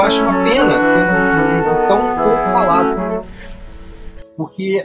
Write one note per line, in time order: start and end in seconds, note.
0.00 0.27 A3
0.00 0.54 C#4
0.00 0.28 E4
0.00 0.55 C#5
0.27 0.53 F#3
0.27 0.56 A4
0.54 0.79 D3
0.54 1.07 D4
0.54 2.15 F#4
0.54 1.12 B4
0.79 1.06 E3
1.06 1.33 F#3
1.06 1.63 C#4
1.06 2.15 A4
1.35 1.62 E3
1.63 1.90 D#3
1.63 2.67 B3
1.91 2.15 B2
2.15 2.42 E3
2.15 3.22 E4
2.15 2.69 G#4
2.44 2.69 F#3
2.67 2.95 A3
2.67 2.94 C#4
2.67 2.95 F#4
2.95 3.22 F#3
2.95 3.22 A3
2.95 3.08 G#4
3.08 3.22 A4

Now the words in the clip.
acho uma pena ser um, um livro tão pouco falado porque